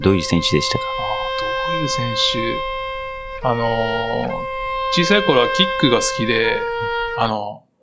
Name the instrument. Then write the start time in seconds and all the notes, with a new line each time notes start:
oboe
0.01 C5
3.41 A#4
4.29 C5
6.42 A#4